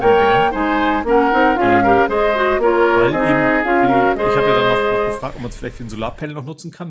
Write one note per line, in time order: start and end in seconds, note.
0.00 0.53 A#3
0.00 0.51 A#4
0.00 0.51 C#5
0.00 0.52 G5
0.51 1.03 G#3
0.51 1.03 D#4
0.51 1.03 C5
0.51 1.05 G#5
1.03 1.29 A#3
1.03 1.31 C#4
1.03 1.59 A#4
1.03 1.56 F#5
1.31 1.56 C4
1.31 1.55 D#4
1.55 2.07 C#4
1.55 1.81 F4
1.55 1.83 G#4
1.55 2.08 F5
1.83 2.07 G4
1.83 2.08 A#4
2.07 2.58 G#3
2.07 2.33 G#4
2.07 2.60 C5
2.07 2.61 D#5
2.34 2.60 F#4
2.58 3.09 A#3
2.58 3.13 F4
2.58 3.11 A#4
2.58 3.11 C#5
3.11 3.63 C4
3.11 3.64 D#4
3.11 3.88 G#4
3.11 3.63 D#5
3.63 4.15 C#4
3.63 3.89 F4
3.63 4.15 F5
3.88 4.15 F#4
3.88 4.14 A#4
4.15 5.18 G#3
4.15 5.19 G#4
4.15 5.21 C5
4.15 5.18 D#5